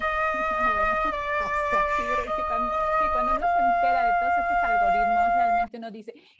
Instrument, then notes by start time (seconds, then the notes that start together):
flute
0.00 D#5
1.12 D5
2.26 D#5
3.41 F5